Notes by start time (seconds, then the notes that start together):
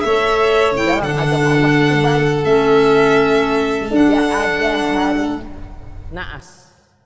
0.00 A3 C#5 E5
0.06 A4
0.75 E4 G5
1.01 D3 D4 A4 F#5
2.43 A3 C#4 E5
3.90 D4 F#5